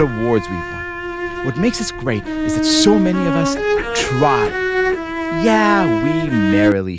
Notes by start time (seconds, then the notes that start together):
0.00 F4
2.24 D#4
3.13 C#4
3.56 G#4
3.81 A#3
4.03 G#4
4.48 F#4
4.94 E4
6.29 D#4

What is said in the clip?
awards we've won. What makes us great is that so many of us try. Yeah, we merrily